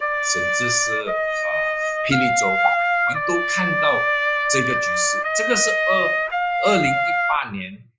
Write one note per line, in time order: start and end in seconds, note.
0.00 1.05 D5
1.06 2.11 D#5
2.11 3.14 F5
3.14 5.23 D5
5.23 6.29 D#5
6.31 7.36 F5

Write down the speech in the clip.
甚至是啊霹雳州，我们都看到这个局势。这个是二二零一八年